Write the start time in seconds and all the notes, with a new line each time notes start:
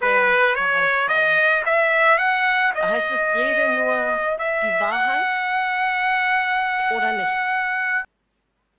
0.01 B4
0.55 C#5
1.08 D#5
1.65 E5
2.18 F#5
2.74 D#5
4.38 E5
4.91 F#5